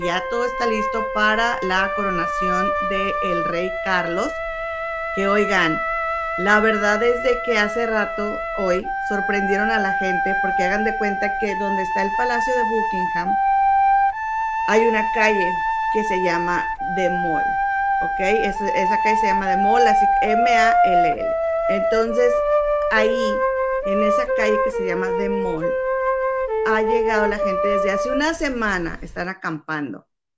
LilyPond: \new Staff \with { instrumentName = "flute" } { \time 4/4 \tempo 4 = 68 c''2 d''2 | e''1~ | e''2 g''2~ | g''4 a''2 g''4 |
a''2. g''4~ | g''4 a''4 g''4 f''4 | e''4 d''4 c''4 d''8 c''8 | ais'4 c''4 a'4 d''4 | }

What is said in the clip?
ya todo está listo para la coronación del rey Carlos, que oigan, la verdad es de que hace rato, hoy, sorprendieron a la gente porque hagan de cuenta que donde está el Palacio de Buckingham, hay una calle que se llama The Mall, ¿ok? esa calle se llama The Mall, así M-A-L-L. Entonces, ahí en esa calle que se llama The Mall, ha llegado la gente desde hace una semana, están acampando.